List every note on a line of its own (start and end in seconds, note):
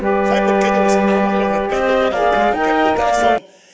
0.00 1.69 G3
0.00 2.11 G4
0.00 1.70 B4
0.00 1.69 D5
1.69 2.11 C4
1.69 2.11 C5
1.69 2.12 D#5
2.11 2.32 A#3
2.11 2.56 G#4
2.11 2.53 D5
2.11 2.53 F5
2.35 2.52 G#3
2.52 2.94 D#4
2.52 3.14 A#4
2.52 2.97 D#5
2.52 2.96 G5
2.96 3.18 A#3
2.96 3.38 D5
2.96 3.38 F5
3.14 3.35 A#3
3.22 3.38 A3